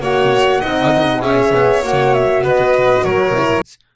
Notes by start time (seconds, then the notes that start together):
0.00 A#3 F#4 C#5 F#5
0.60 C4 D#4 D#5
1.21 C#4 G#4 C#5 E5
1.54 B3
1.82 A#3 F#4 F#5
2.14 E5
2.42 B3 B4 D#5
3.03 F#3 A#4 C#5
3.33 E4